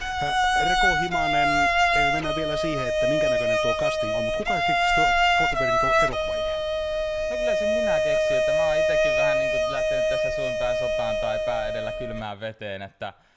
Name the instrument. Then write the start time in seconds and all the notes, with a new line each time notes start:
violin
0.00 F#5
1.10 F5
2.23 D#5
4.45 F5
5.55 E5
6.12 D#5